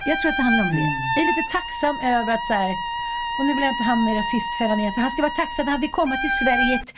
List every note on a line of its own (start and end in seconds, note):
0.00 0.72 G5
0.72 1.48 A5
1.48 6.04 A#5
6.06 6.82 G5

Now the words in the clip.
Jag tror att det handlar om det. Jag är lite tacksam över att så här, och nu vill jag inte hamna i rasistfällan igen. Så han ska vara tacksam att han vill komma till Sverige